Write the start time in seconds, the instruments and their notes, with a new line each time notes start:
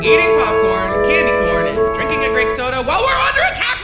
0.00 tuba A3, trombone E4, horn A4, trumpet C#5
0.87 tuba G#3, horn B4, trumpet D5
1.73 tuba A3, horn A4, trumpet C#5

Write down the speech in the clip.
eating popcorn, candy corn, and drinking a grape soda while we're under attack